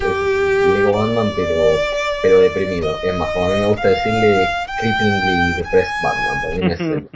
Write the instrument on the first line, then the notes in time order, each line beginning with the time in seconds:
violin
0.00 G4
0.93 D5
2.82 D#5
3.76 F5
4.67 G5
5.64 G#5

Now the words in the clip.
Es Lego Batman, pero, pero deprimido. Es más, como a mí me gusta decirle cripplingly depressed Batman. También es,